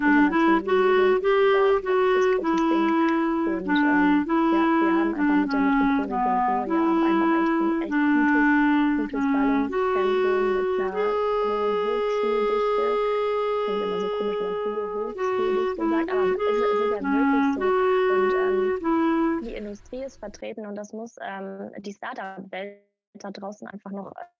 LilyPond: \new Staff \with { instrumentName = "clarinet" } { \time 4/4 \tempo 4 = 99 d'8 e'8 fis'4 g'4 fis'4 | e'2 d'4 e'4~ | e'8 d'8 cis'4 b4 e'4~ | e'4 d'2 cis'4 |
fis'2 gis'2~ | gis'1~ | gis'4 fis'4 e'8 fis'8 gis'4 | cis'4 fis'2 e'4 | }